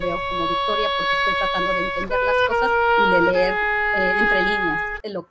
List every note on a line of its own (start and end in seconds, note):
0.00 2.06 C#5
2.09 2.50 B4
2.50 3.33 A#4
3.33 5.00 G#4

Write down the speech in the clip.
veo como victoria porque estoy tratando de entender las cosas y de leer eh, entre líneas lo